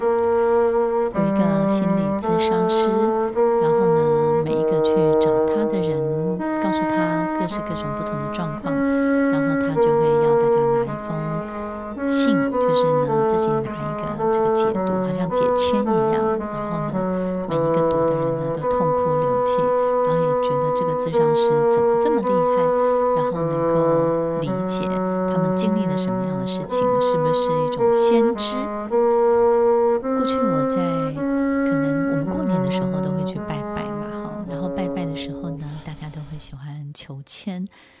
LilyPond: \new Staff \with { instrumentName = "bassoon" } { \time 4/4 \tempo 4 = 54 ais4 g4 a4 ais4 | dis4.~ dis16 dis'4 gis4 cis'16~ | cis'8. ais4 gis4 cis'8 b8 a16~ | a16 gis8 a8 fis8 b8 a8 gis8 fis8 e16~ |
e8. b2~ b16 ais4 | b4 e4 fis2 | b4 ais8 gis8 ais4 c'4 | cis'4 fis4 gis4 cis4 | }